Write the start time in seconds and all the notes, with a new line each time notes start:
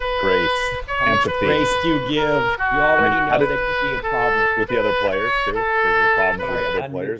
0.00 B4
0.87 C#5
1.27 B4
2.15 A#4
2.57 F#4
3.39 B4
4.03 A4
4.68 B4
5.11 C#5
5.54 A4
6.38 B4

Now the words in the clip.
Grace. How empathy. much grace do you give? You already know did, there could be a problem with the other players too. Is there problems Sorry, with other I players?